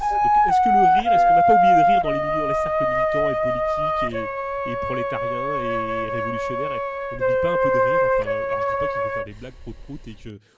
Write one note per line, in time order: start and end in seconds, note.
0.00 0.49 G#5
0.49 1.01 F#5
1.03 2.03 F5
2.03 4.10 D#5
4.12 7.20 C#5
7.20 8.23 C5
8.25 9.28 C#5